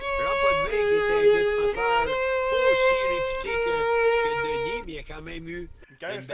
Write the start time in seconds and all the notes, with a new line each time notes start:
0.00 C#5
0.70 G#4
1.75 A#4
2.06 C5
3.45 A#4